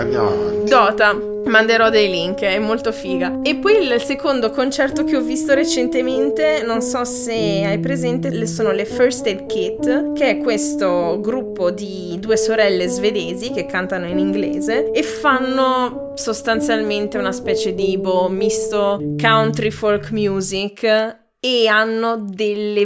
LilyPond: \new Staff \with { instrumentName = "tuba" } { \time 4/4 \tempo 4 = 98 gis2. cis'4~ | cis'4 c'4 cis'2 | dis'4 e'4 a4 b4 | e2 a8 b8 cis'8 a8 |
d'2 gis2 | a4 b4 cis'4 d'4 | a4 b4 cis'4 d'8 cis'8 | b8 a8 g4 a4 d4 | }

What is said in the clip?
andiamo avanti. Dota. Manderò dei link, è molto figa. E poi il secondo concerto che ho visto recentemente, non so se hai presente, sono le First Aid Kit, che è questo gruppo di due sorelle svedesi che cantano in inglese e fanno sostanzialmente una specie di boh, misto country folk music e hanno delle